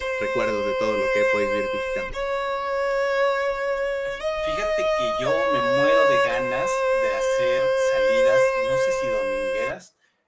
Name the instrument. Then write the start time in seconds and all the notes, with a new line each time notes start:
violin
0.00 C5
2.13 C#5
4.20 D#5
5.25 C#5
6.30 C5